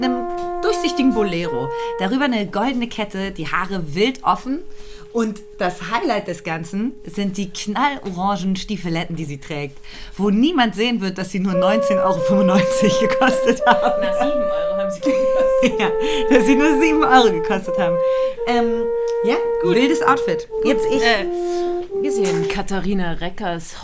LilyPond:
\new Staff \with { instrumentName = "horn" } { \time 4/4 \tempo 4 = 85 f'2 ais'4 gis'4~ | gis'1~ | gis'1~ | gis'1~ |
gis'16 cis''4 c''2 d''8.~ | d''4~ d''16 c''4 a'4.~ a'16~ | a'4 c''4 ais'2~ | ais'4 a'4 f'4 g'4 | }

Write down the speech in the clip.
einem durchsichtigen Bolero. Darüber eine goldene Kette, die Haare wild offen. Und das Highlight des Ganzen sind die knallorangen Stiefeletten, die sie trägt, wo niemand sehen wird, dass sie nur 19,95 Euro gekostet haben. Na, 7 Euro haben sie gekostet. Ja, dass sie nur 7 Euro gekostet haben. Ähm, Ja, gut. Wildes Outfit. Jetzt ich. Äh, wir sehen Katharina Reckers